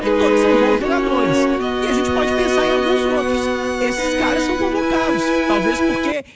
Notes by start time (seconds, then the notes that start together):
0.00 G#3 D#4 G#4 B4
0.80 A#3 C#4 F#4 C#5
1.59 B3 D#5
3.17 F#5
3.98 D#4 B4
4.57 E4
4.76 E4 G#5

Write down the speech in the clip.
e todos são bons jogadores. E a gente pode pensar em alguns outros. Esses caras são convocados, talvez porque